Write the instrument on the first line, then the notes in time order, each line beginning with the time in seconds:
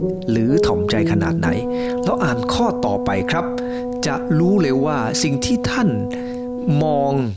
tuba
0.00 F#3
0.48 G#3
0.94 E3
1.43 B3